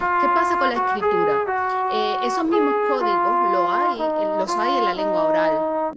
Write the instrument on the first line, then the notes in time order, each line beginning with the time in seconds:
trombone
0.00 F4
0.75 F#4
1.01 G#4
1.47 F#4
2.51 G#4
3.00 F4
3.97 D#4
4.47 F4
4.96 D#4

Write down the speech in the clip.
¿Qué pasa con la escritura? Eh, esos mismos códigos lo hay, los hay en la lengua oral